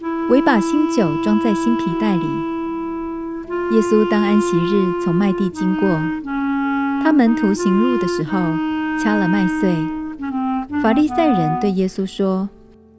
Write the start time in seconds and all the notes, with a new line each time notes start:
0.00 E4
3.47 F4
5.52 D#4
6.21 C#4
7.22 D#4
7.55 F4
8.25 D#4
10.18 C#4
10.30 C4
10.69 D4
10.84 C4
11.05 B3